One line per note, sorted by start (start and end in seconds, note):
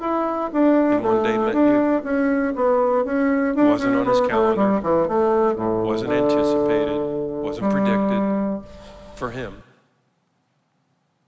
0.00 0.50 E4
0.52 1.02 D4
1.02 1.51 A3
1.51 2.02 D4
2.03 2.53 C#4
2.55 3.04 B3
3.04 3.55 C#4
3.55 3.77 D4
3.77 4.03 C#4
4.04 4.29 B3
4.30 4.55 A3
4.55 4.80 G3
4.82 5.07 E3
5.08 5.55 A3
5.55 6.05 A2
6.05 7.56 D3
7.60 8.61 G3